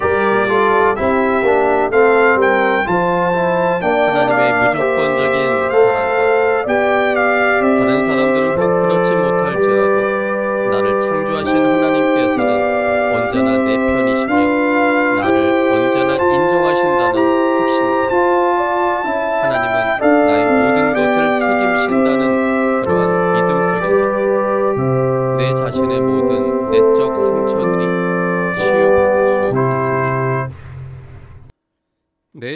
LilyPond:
<<
  \new Staff \with { instrumentName = "trumpet" } { \time 4/4 \tempo 4 = 63 d''4 e''4 f''8 g''8 a''4 | g''8 f''8 e''4 f''4 g''8 f''8 | e''4 d''2. | g''4 f''4 e''4 f''4 |
g''4 a''4 ais''4 a''4~ | a''8 g''8 f''4 g''8 f''8 e''4 | d''2 e''2~ | e''4 d''2 c''4 | }
  \new Staff \with { instrumentName = "horn" } { \time 4/4 ais'8 a'8 g'4 a'8 ais'8 c''4 | d''4 c''2 d''4~ | d''8 c''4. b'2 | c''4 d''4 c''4 b'4 |
c''2.~ c''8 d''8 | e''4 d''2 c''4~ | c''4 b'4 c''4 g'4 | a'2 g'2 | }
  \new Staff \with { instrumentName = "trombone" } { \time 4/4 g'8 f'8 e'8 d'8 c'4 f'8 e'8 | d'4 g'4 a'4 g'4~ | g'4 a'4 g'2~ | g'2. f'4 |
g'4 f'4 g'4 f'4 | e'4 a'4 g'2 | a'4 g'2 c'4~ | c'2 b4 e'4 | }
  \new Staff \with { instrumentName = "tuba" } { \time 4/4 g4 c'8 ais8 a8 g8 f4 | ais2 a4 b4 | c'4 f4 g2 | dis'4 b4 c'4 d'4 |
e'4 f'4 e'4 f'4 | cis'4 d'8 c'8 b4 c'4 | f4 g4 c4 c'8 b8 | a8 g8 f4 g4 c4 | }
>>